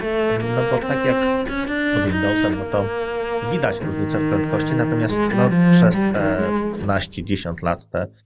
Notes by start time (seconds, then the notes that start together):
0.00 A3
0.40 A#3
0.81 C4
1.49 C#4
1.67 D4
2.11 D#4
2.52 A#3
3.83 D#3
5.09 G#3
5.32 G3
5.50 F3
5.93 G3
6.16 D#3
6.36 G#3